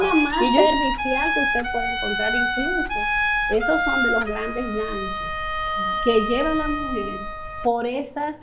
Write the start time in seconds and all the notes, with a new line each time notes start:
0.00 G#5
0.32 A#5
0.97 G#5
1.63 F#5
2.89 G#5
3.59 F5
4.25 D#5